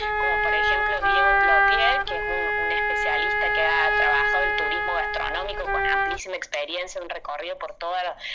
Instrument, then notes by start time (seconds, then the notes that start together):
oboe
0.00 G#4
1.01 G4
2.06 G#4
5.64 G4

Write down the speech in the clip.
como por ejemplo Diego Plotier, que es un, especialista que ha trabajado el turismo gastronómico con amplísima experiencia, un recorrido por toda